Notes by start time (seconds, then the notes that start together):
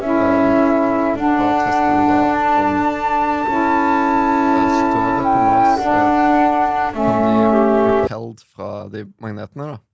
0.00 C#4 E4 A4 E5
1.15 D4 F#5
2.32 A5
3.47 C#4 E4
5.23 G5
5.76 D4 F#5
6.92 A3 C#4 E5
7.50 G4